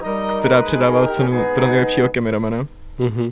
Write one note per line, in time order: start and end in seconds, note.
0.00 0.45 G3
0.00 1.15 D#4
0.00 0.67 A#4
0.00 0.42 D#5
0.42 0.87 G#3
0.42 0.84 B4
0.68 1.08 G#4
0.87 1.29 D#3
0.87 1.29 A#4
1.08 1.29 G4
1.19 1.29 C#4
1.29 2.13 G#2
1.29 2.14 B3
1.29 2.15 D#4
1.29 2.14 G#4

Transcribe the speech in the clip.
která předávala cenu pro nejlepšího kameramana. Mhm.